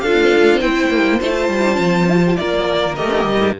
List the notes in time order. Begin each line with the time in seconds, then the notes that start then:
0.00 D4 F4 A4 F5
0.60 C4 E4 C5 G5
0.90 A#3
1.19 A3 F4 A5
1.48 G3
1.78 F3
2.36 A#3 A#4 D5
2.95 A3 G4 D#5
3.25 G3